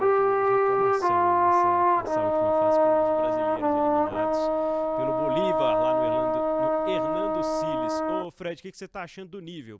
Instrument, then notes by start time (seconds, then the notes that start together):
trombone
0.00 G4
1.01 F4
2.05 D#4
3.59 D4
4.13 D#4